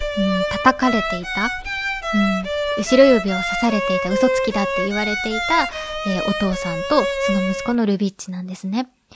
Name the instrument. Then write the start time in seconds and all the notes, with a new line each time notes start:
violin
0.00 D5
0.80 E5
1.23 F#5
1.64 G5
2.02 E5
2.44 D5
2.85 E5
3.27 F5
3.68 C#5
4.08 C5
4.50 C#5
4.90 F#5
5.30 F5
5.71 D#5
6.51 C#5